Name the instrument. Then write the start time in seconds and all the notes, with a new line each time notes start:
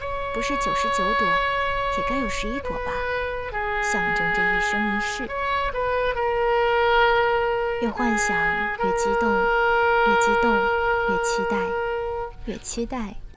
oboe
0.00 C#5
2.64 B4
3.52 G#4
5.28 C#5
5.73 B4
6.15 A#4
7.96 G#4
8.78 A#4